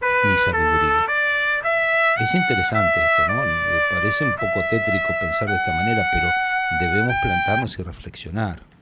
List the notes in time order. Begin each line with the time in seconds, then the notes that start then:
0.01 B4
0.53 A4
1.07 D5
1.63 E5
2.16 F#5
2.73 E5
3.28 D5
4.38 E5
5.47 F#5
7.09 G5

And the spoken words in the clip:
ni sabiduría. Es interesante esto, ¿no? Parece un poco tétrico pensar de esta manera, pero debemos plantarnos y reflexionar